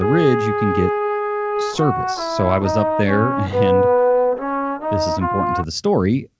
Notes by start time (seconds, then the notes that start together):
0.00 G#4
1.77 F#4
2.17 E4
2.63 D#4
3.06 C#4
3.49 B3
4.37 C#4
4.80 D#4
5.21 F4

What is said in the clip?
the ridge, you can get service. So I was up there, and this is important to the story.